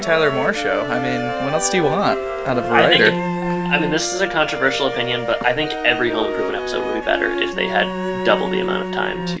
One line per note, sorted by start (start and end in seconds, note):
0.00 0.52 A3
0.00 0.50 C#5
0.00 0.49 E5
0.07 1.51 A4
0.51 1.26 D4
0.51 1.99 D5
0.51 0.77 F5
0.77 0.89 E5
0.91 1.47 F5
1.26 1.50 C4
1.47 1.99 B3
1.47 2.50 G4
1.47 1.97 G5
1.98 2.22 C4
1.98 3.96 C5
1.98 2.47 E5
2.22 2.47 A#3
2.49 2.74 A3
2.49 4.46 F4
2.49 2.99 F5
2.76 3.96 F3
2.99 3.95 A5
3.95 5.56 A#3
3.95 5.57 D5
3.95 5.55 F5
4.46 6.05 A#4
5.56 6.31 D#4
5.56 6.06 D#5
5.56 6.05 F#5
6.05 7.03 F#4
6.05 6.55 A#4
6.05 6.54 D#5
6.31 6.53 C#4
6.53 7.02 B3
6.53 7.01 D#5
6.53 7.53 G#5
7.01 7.52 C#4
7.01 7.54 F4
7.01 9.34 C#5
7.52 9.12 F#3
7.52 9.37 F#4
7.52 9.37 A#5
9.14 9.37 F3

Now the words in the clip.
Tyler Moore show. I mean, what else do you want out of a I think writer? I mean, this is a controversial opinion, but I think every Home Improvement episode would be better if they had double the amount of time to